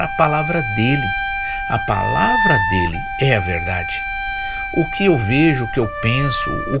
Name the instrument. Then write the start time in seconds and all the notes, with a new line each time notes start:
oboe
0.00 G5
1.93 A5
2.93 G5
5.81 D5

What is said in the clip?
a palavra dele. A palavra dele é a verdade. O que eu vejo, o que eu penso, o